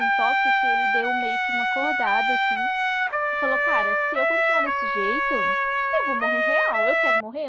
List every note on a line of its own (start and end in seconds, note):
0.00 1.03 G5
1.03 2.06 F#5
2.06 2.56 G5
2.56 3.08 F#5
3.11 4.14 D5
4.14 4.66 E5
4.66 6.20 C#5
6.20 6.72 D#5
6.73 7.20 E5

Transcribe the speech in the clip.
em Tóquio que ele deu meio que uma acordada, assim. E falou, cara, se eu continuar desse jeito, eu vou morrer real. Eu quero morrer?